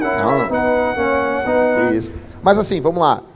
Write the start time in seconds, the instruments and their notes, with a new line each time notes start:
0.00 tuba C#4, trombone E4, horn A#4, trumpet F#5
0.28 trumpet E5
0.48 tuba B3, trombone D#4, horn B4, trumpet F#5
0.95 tuba A#3, trombone C#4, horn C#5
1.45 tuba B3, trombone D#4, horn B4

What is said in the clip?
Não, não. Que isso. Mas assim, vamos lá.